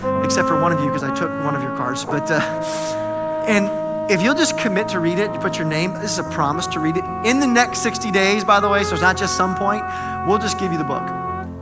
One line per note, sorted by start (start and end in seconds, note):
0.01 1.03 C4
1.03 2.07 C#4
2.09 6.51 D#4
6.51 8.59 F#4
8.59 9.12 G#4
9.12 11.47 F#4